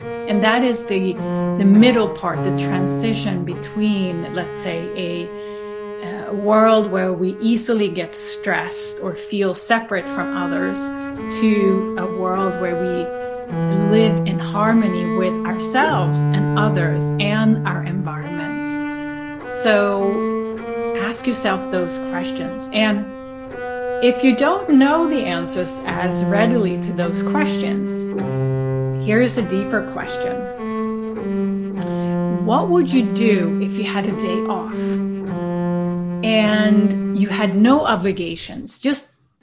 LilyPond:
\new Staff \with { instrumentName = "double bass" } { \time 4/4 \tempo 4 = 51 ais4 f8 dis8 cis4 gis4~ | gis1~ | gis8 cis'4 a4 b4 e8~ | e8 a4 d2 d'8~ |
d'8 b8 a8 ais8 c'2 | b4 c'4 f4 g4 | c4 c'8 b8 a8 g8 f4 | g4 a8 g8 f4 g4 | }